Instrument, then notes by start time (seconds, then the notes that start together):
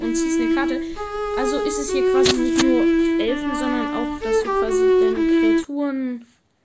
viola
0.01 E4
0.96 G#4
1.88 F#4
2.36 E4
3.27 D4
4.21 A4
4.45 G4
4.67 F#4
5.16 E4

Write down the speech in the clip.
und ziehst eine Karte. Also ist es hier quasi nicht nur Elfen, sondern auch, dass du quasi deine Kreaturen